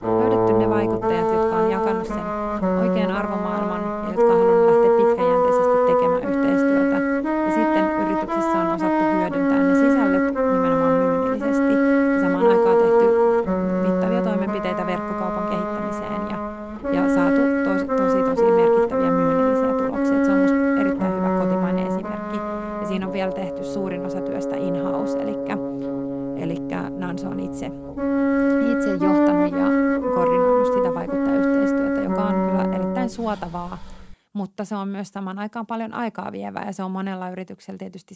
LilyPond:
\new Staff \with { instrumentName = "bassoon" } { \time 4/4 \tempo 4 = 58 a,4 a4 gis8 fis8 gis4 | ais4 b4 cis'4 dis'4 | e'8 dis'8 cis'4 c'4 cis'4 | ais4 fis4 gis2~ |
gis16 cis'4 c'8 ais8 c'4 cis'8.~ | cis'16 fis4 gis4 cis4.~ cis16~ | cis2. cis'4 | d'8 cis'8 b4 cis'4 fis4 | }